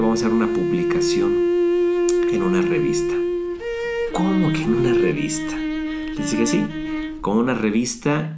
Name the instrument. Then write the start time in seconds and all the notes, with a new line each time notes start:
viola
0.00 F4
3.59 A#4
4.11 D#4
4.64 F4
5.14 D#4
6.17 D4
6.68 D#4